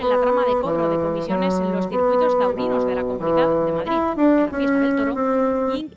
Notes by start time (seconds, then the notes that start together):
0.00 B3
0.64 E3
1.28 F#3
1.90 B3
2.54 B2
3.19 E3
3.85 E4
4.16 D4
4.51 C#4
5.14 C4